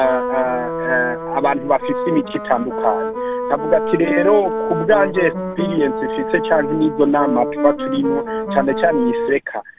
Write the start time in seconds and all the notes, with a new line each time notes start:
0.01 B3
0.44 E3
1.79 B3
2.22 G#3
2.68 A3
3.12 B3
3.56 A3
4.03 D4
4.42 A3
4.88 D3
5.13 E3
5.33 F#3
5.56 G3
5.78 A3
7.14 D3
7.54 D4
7.76 C4
8.02 A#3
8.24 A3
8.45 G3
8.66 A3
8.87 A#3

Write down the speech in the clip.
abantu bafise imico itandukanye. Navuga ati rero ku bwanje experience ifise canke n'izo nama tuba turimo cane cane iyi seka